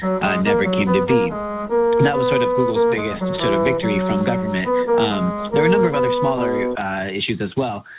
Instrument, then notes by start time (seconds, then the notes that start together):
bassoon
0.02 F#3
0.21 G#3
0.44 A#3
0.63 F#3
0.85 B3
1.07 A#3
1.29 G#3
1.68 A#3
2.10 B3
2.74 A#3
2.96 G#3
3.20 F#3
3.38 E3
3.81 F#3
4.63 B3
4.86 A#3
5.09 G#3
5.50 A#3
5.91 B3
6.35 B2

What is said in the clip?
uh, never came to be that was sort of Google's biggest sort of victory from government. Um, there were a number of other smaller uh, issues as well.